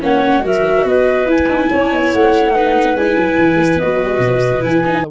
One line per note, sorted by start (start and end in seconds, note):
0.00 0.44 A#3
0.00 0.41 C#4
0.00 0.44 C#5
0.00 0.45 F#5
0.41 0.84 F#3
0.41 1.25 F#4
0.41 0.86 A#4
0.41 0.87 E5
0.84 1.25 B3
0.84 1.70 B4
0.84 1.29 D#5
1.25 1.46 E4
1.25 2.54 E4
1.25 2.12 G#5
1.48 1.69 D#4
1.70 1.92 C#4
1.70 2.54 C#5
1.92 2.12 B3
2.12 2.95 A3
2.12 2.96 F#5
2.54 2.96 D#4
2.54 5.04 B4
2.95 3.16 G#3
2.95 3.80 E4
2.95 3.78 G#5
3.16 3.37 F#3
3.38 3.80 E3
3.78 4.18 B3
3.78 4.60 F#4
3.78 4.62 D#5
4.18 4.60 B2
4.60 5.04 E3
4.60 4.81 E4
4.60 5.04 G#5
4.85 5.04 D#4